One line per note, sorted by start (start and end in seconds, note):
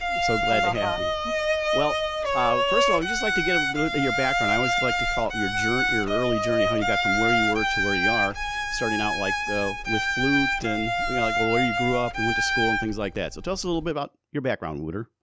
0.00 0.74 F5
0.74 2.24 D#5
2.24 3.00 C#5
3.01 3.74 F#5
3.74 5.26 F5
5.30 6.06 F#5
6.07 6.81 D#5
6.81 7.55 F5
7.55 8.31 G5
8.35 9.84 G#5
9.84 10.60 G5
10.63 12.13 F5
12.13 12.89 G5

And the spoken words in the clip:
So glad to have you. Well, uh, first of all, we just like to get a your background. I always like to call it your journey, your early journey, how you got from where you were to where you are, starting out like uh, with flute and you know, like well, where you grew up and went to school and things like that. So tell us a little bit about your background, Wouter.